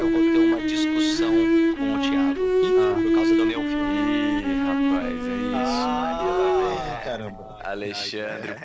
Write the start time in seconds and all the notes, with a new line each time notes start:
0.00 E4
0.57 D#4
1.16 E4
1.76 C#4
2.35 F#4
2.94 E4
3.54 D4
4.42 C#4
5.00 B3
6.20 F#4